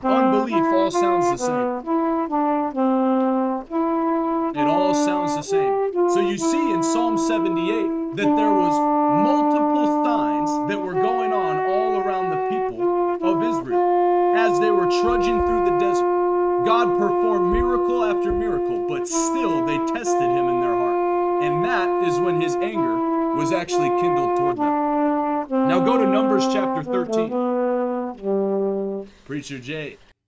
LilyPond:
\new Staff \with { instrumentName = "saxophone" } { \time 4/4 \tempo 4 = 66 c'8 e'8 f'8 b8 e'8 d'8 c'4 | e'4 d'4 g'8 f'8 e'4~ | e'4 d'2. | fis'2 f'8 e'8 f'4~ |
f'1~ | f'4 e'4 f'2~ | f'4 e'4 f'4 d'4 | c'4. b16 a16 b4 g4 | }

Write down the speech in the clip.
Unbelief all sounds the same. It all sounds the same. So you see in Psalm 78 that there was multiple signs that were going on all around the people of Israel. as they were trudging through the desert. God performed miracle after miracle, but still they tested him in their heart. And that is when his anger was actually kindled toward them. Now go to Numbers chapter 13. Preacher Jay,